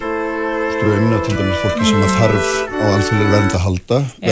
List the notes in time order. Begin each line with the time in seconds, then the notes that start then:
0.00 A3 E4 A4 C5
0.89 E3
1.30 B4 D5
1.77 A3 A4 C5 E5
2.22 G4 B4
2.66 D4 F#4 A4
2.73 F#5
3.12 C#4 E4